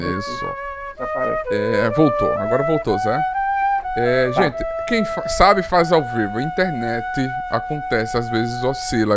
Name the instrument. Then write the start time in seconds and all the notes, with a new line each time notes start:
flute
0.00 C#5
0.96 D#5
1.45 B4
1.89 D5
2.36 E5
2.86 F#5
3.33 G5
3.82 F#5
4.05 E5
4.25 D5
4.51 E5
5.74 F#5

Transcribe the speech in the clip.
Isso. Aqui. Já aparece. É, voltou, agora voltou, Zé. É, tá. Gente, quem fa sabe faz ao vivo. Internet acontece, às vezes oscila.